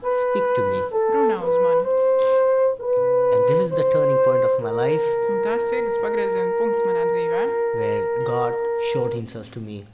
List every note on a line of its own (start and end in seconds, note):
0.02 0.91 B4
0.91 1.37 A4
1.41 1.84 B4
1.84 2.76 C5
2.79 3.70 B4
3.70 4.62 C5
4.62 9.23 A#4